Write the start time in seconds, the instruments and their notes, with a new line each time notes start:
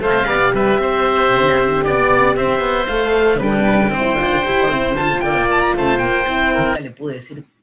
0.00 cello A3, horn A4, oboe C5 F5
0.25 cello B3, horn G4, oboe D5
0.54 cello G3, oboe B4 E5
0.78 cello C4, oboe C5
1.84 cello B3, oboe D5
2.35 cello C4, oboe C5 E5
2.59 cello B3
2.86 cello A3, horn A4, oboe F5
3.37 cello G3, horn D4, oboe B4 G5
3.90 cello C4, horn E4, oboe C5
4.17 cello D4, horn F4
4.44 cello E4, horn G4
4.68 cello C4, horn E4
4.96 horn F4, cello F4, oboe A5
5.20 cello A#3, oboe D5 G5
5.51 oboe A5
5.60 oboe A#5
5.76 cello A3, oboe C5 A5
5.98 cello A#3, oboe G5
6.26 cello C4, horn E4
6.54 oboe A#4